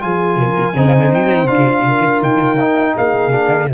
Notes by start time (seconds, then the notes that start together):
0.00 F3 F4 G#4 G#5
0.38 A#4
0.75 C4 D#4 C5
1.13 G5
1.46 D4 F4 F5
1.87 A#4
2.21 D#4 G5
2.60 D#4
2.95 A#3 G#4 F5
3.31 D4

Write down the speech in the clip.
en, en, la medida en que, en que esto empieza a, a complicar y a